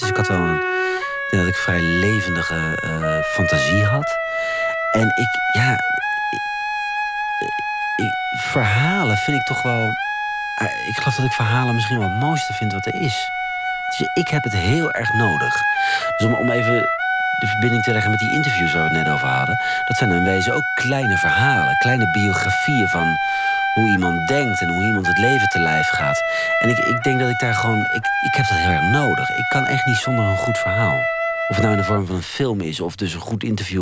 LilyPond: \new Staff \with { instrumentName = "trumpet" } { \time 4/4 \tempo 4 = 60 fis'4 cis''2 dis''4 | e''4 fis''4 gis''2 | fis''2 gis''2 | fis''2. gis''8. g''16 |
e''4 fis''2.~ | fis''4 g''4 fis''4 g''4 | fis''4 g''8 fis''8 e''4 fis''4 | g''4 fis''4 e''2 | }